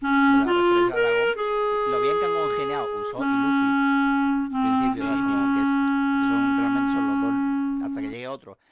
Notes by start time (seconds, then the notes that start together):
0.02 C#4
0.45 F4
0.92 A#4
1.35 G#4
3.17 C#4
4.50 C4
4.96 C#4